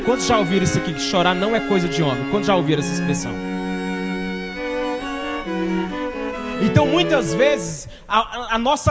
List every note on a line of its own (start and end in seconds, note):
0.00 0.46 A#3
0.00 0.49 C#4
0.00 0.45 F#4
0.00 0.91 F#5
0.46 0.91 C4
0.46 0.94 D#4
0.46 3.17 G#4
0.91 1.81 C#4
0.91 4.55 C#4
0.91 2.72 F5
1.87 2.74 C#3
2.74 3.19 F3
2.74 3.20 G#5
3.17 4.53 F#3
3.17 4.53 A#4
3.17 6.31 F#5
4.53 4.98 B3
4.53 4.99 D4
4.53 5.00 B4
4.99 5.45 A#3
4.99 5.21 C#4
4.99 5.45 C#5
5.21 5.44 D4
5.45 5.90 F#3
5.45 5.89 E4
5.45 5.67 B4
5.67 5.89 A#4
5.89 6.12 B3
5.89 6.11 D4
5.89 6.56 B4
6.12 6.34 A3
6.12 6.34 C#4
6.31 6.58 G#3
6.31 6.79 B3
6.31 6.76 E5
6.56 6.80 F#3
6.56 7.01 A4
6.80 7.22 E3
6.80 7.72 E4
6.80 7.25 D5
7.01 7.24 G#4
7.22 7.67 A3
7.22 7.70 A4
7.22 7.70 C#5